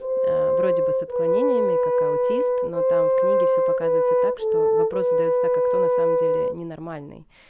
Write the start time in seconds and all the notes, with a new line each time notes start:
0.00 C5
1.08 B4
2.72 C5
3.80 B4
4.38 A4
4.91 B4